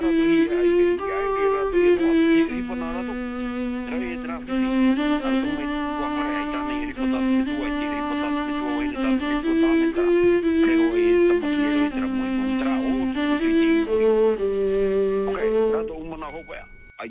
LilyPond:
\new Staff \with { instrumentName = "viola" } { \time 4/4 \tempo 4 = 121 e'4 f'4 g'4. f'8 | e'4 b2.~ | b4 c'4 d'8 c'8 d'4~ | d'2 c'4 d'4~ |
d'2 c'8 d'8 e'4 | f'4 e'4 f'4 d'4 | c'2~ c'8 d'8 e'4 | a4 g2 a4 | }